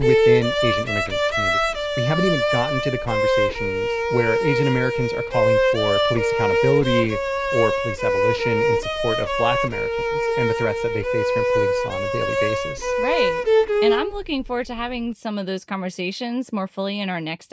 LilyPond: \new Staff \with { instrumentName = "violin" } { \time 4/4 \tempo 4 = 136 a'4 d''4 e''8 d''8 e''4 | d''2. c''4 | ais'1 | c''4 d''4 ais'4. c''8 |
cis''2 b'4 ais'4 | dis''4 cis''4 ais'2~ | ais'4 b'2 cis''4~ | cis''4 b'4. a'8 gis'4 | }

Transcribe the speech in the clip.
within Asian immigrant communities. We haven't even gotten to the conversations where Asian Americans are calling for police accountability or police abolition in support of Black Americans and the threats that they face from police on a daily basis. Right. And I'm looking forward to having some of those conversations more fully in our next